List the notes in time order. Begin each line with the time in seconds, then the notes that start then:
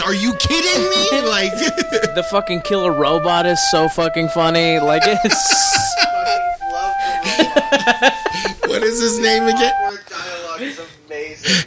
0.00 C#5
0.66 D5
1.33 E5
2.63 D5
3.27 G5
3.97 E5
4.61 F5
5.32 G5
5.90 F5
6.60 G5
7.22 A5
8.60 A#4
9.25 G5